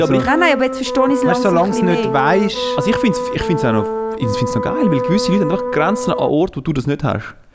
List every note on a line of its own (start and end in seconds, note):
0.00 0.83 C4
0.83 1.66 B3
1.66 2.51 A3
2.52 3.36 B3
3.37 4.19 A3
4.19 6.30 B3